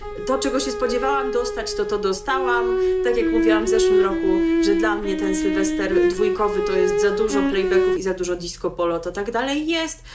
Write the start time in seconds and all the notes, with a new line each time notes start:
0.01 G#4
2.29 F#4
3.20 E4
3.63 F#4
4.09 E4
5.04 D#4
5.90 F4
6.13 F#4
6.39 G#4
7.30 C#4
7.52 F#4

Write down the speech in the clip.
to, czego się spodziewałam dostać, to to dostałam. Tak jak mówiłam w zeszłym roku, że dla mnie ten Sylwester dwójkowy to jest za dużo playbacków i za dużo disco polo, to tak dalej jest.